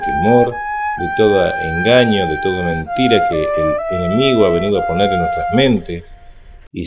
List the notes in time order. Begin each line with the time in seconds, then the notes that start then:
0.00 G5
0.51 G#5
0.97 G5
2.85 F5
3.32 D5
3.77 E5
4.73 F5